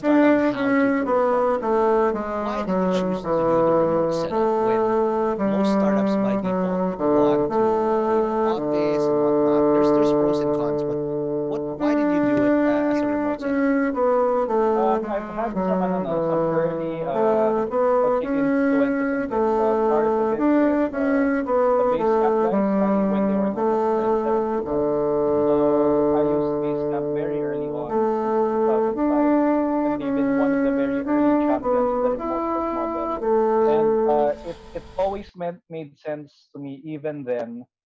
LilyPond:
\new Staff \with { instrumentName = "bassoon" } { \time 4/4 \tempo 4 = 56 d'8 cis'8 b8 a8 gis8 fis8 e4 | a4 g4 fis8 d8 a4 | d2. d'4~ | d'8 cis'8 b8 a8 gis8 fis8 e4 |
a8 b8 cis'4 a4 d'8 cis'8 | b8 a8 g4 a4 d4~ | d2 a4 d'4 | cis'4 d'8 b8 e'4 a4 | }